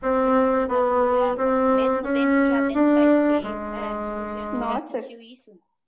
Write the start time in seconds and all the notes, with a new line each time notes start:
0.02 C4
0.68 B3
1.37 C4
2.03 C#4
2.73 D4
3.43 G#3